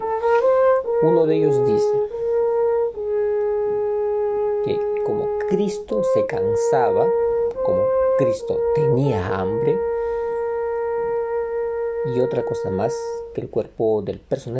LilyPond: \new Staff \with { instrumentName = "horn" } { \time 4/4 \tempo 4 = 143 a'8 ais'8 c''4 ais'4 gis'4~ | gis'4 ais'2 gis'4~ | gis'1~ | gis'2 c''4 ais'4~ |
ais'2 c''2 | ais'4. a'8 ais'2~ | ais'1~ | ais'1 | }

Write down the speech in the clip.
Uno de ellos dice que como Cristo se cansaba, como Cristo tenía hambre, y otra cosa más que el cuerpo del personal